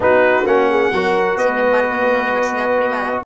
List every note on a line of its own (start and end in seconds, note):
0.00 0.45 B3
0.00 0.44 D#4
0.00 0.70 F#4
0.00 0.47 B4
0.46 0.92 A#3
0.46 0.92 C#4
0.46 1.38 F#5
0.70 0.93 G#4
0.92 1.36 F#3
0.92 3.23 F#4
0.92 1.40 A#4
1.36 3.20 B3
1.36 3.23 B4
1.36 3.22 D#5